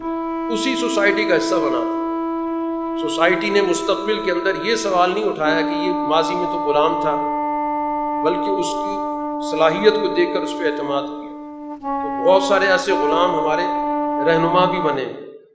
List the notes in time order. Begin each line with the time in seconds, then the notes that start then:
0.00 E4
5.37 D4
11.78 C#4
12.84 D4